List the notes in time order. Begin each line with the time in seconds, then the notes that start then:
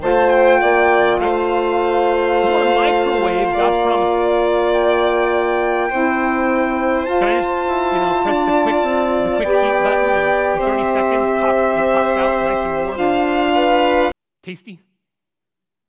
0.00 A3 F4 C5 A5
0.29 G5
0.60 A#3 D5
1.19 A3 C5 F5
3.53 A#3 D5
4.72 G5
5.89 C4 E4 C5
7.05 F4 A5
7.67 E4
8.24 D4 D5
8.82 C4
9.43 B3 G4 G5
10.57 C4 C5 E5
12.93 D4 F4 F5
13.54 B4